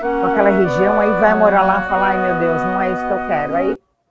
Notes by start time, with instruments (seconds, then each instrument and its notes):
0.00 bassoon A#3, clarinet C#4, oboe F#4, flute F#5
0.33 flute E5
0.64 bassoon B3, clarinet B3, flute D5
1.24 bassoon F#3, flute C#5
1.55 clarinet A#3
1.87 bassoon B2, clarinet B3, flute D#5
3.44 clarinet C#4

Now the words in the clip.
com aquela região, aí vai morar lá e falar, ai meu Deus, não é isso que eu quero. Aí